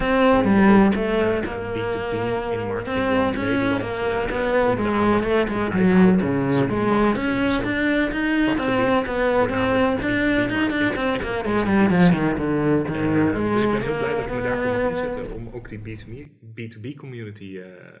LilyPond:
\new Staff \with { instrumentName = "cello" } { \time 4/4 \tempo 4 = 126 c'4 g4 a4 ais4~ | ais2 c'4 cis'4 | ais4 b4 gis4 a8 gis8 | fis4 cis4 gis4 cis'4 |
d'4 dis'4 c'4 b4 | c'4 d'4 dis'8 d'8 c'8 ais8 | gis8 g8 f8 dis8 d4 dis4 | gis4 ais4 b2 | }